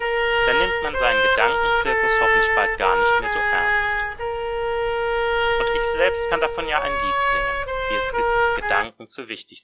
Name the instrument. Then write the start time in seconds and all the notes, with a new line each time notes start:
oboe
0.00 A#4
0.93 C5
1.38 A#4
1.84 A4
2.80 A#4
3.22 G#4
4.19 A#4
6.74 C#5
7.66 C5
8.12 A#4
8.61 G#4